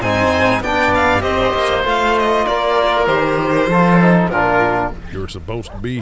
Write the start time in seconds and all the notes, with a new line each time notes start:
0.00 C4 D#4 C5 G#5
0.60 B3 D4 D5 G5
0.94 F5
1.20 C4 G4 C5 D#5
1.54 A#3
1.84 A3 F4 F5
2.18 D#5
2.46 A#3 A#4 D5
3.06 D#3 G4 C5
3.66 F3 F4 A4
4.00 D#4
4.29 A#2 D4 F4 A#4